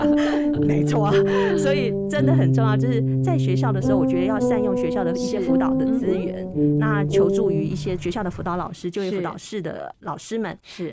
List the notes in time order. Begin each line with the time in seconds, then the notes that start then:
0.00 D4
0.55 D3
1.09 G3
2.17 C3
3.83 C4
4.37 B3
5.46 C4
6.03 F#3
6.54 D3
7.11 G3